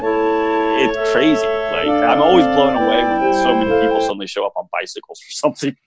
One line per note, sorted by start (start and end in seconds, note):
0.00 1.82 A3
0.00 0.93 E4
0.00 1.83 C#5
0.00 0.91 A5
0.94 2.76 A4
0.94 1.85 E5
1.83 2.28 D4
1.83 3.20 D5
1.83 2.73 F5
2.30 2.76 C4
2.73 3.20 B3
2.73 4.10 E4
2.73 3.64 G5
3.20 3.65 G3
3.20 4.10 C5
3.66 4.10 A3
3.66 3.89 F5
3.89 4.10 G5